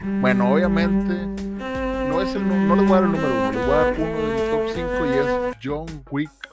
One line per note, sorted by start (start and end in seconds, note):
0.02 1.59 G3
1.59 2.36 C4
2.36 3.15 G3
3.15 3.53 C4
3.53 3.93 B3
3.97 4.75 A3
4.75 5.53 B3